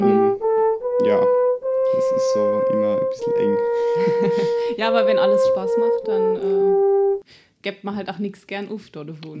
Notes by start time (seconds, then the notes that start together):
0.00 G4
0.40 A4
0.80 B4
1.62 C5
3.19 A#4
4.80 C5
5.60 A#4
6.03 A4
6.38 G4